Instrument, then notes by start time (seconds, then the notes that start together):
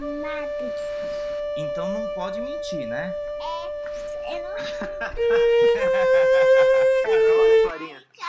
violin
0.00 D5
5.16 A#4
5.78 C5
7.05 A4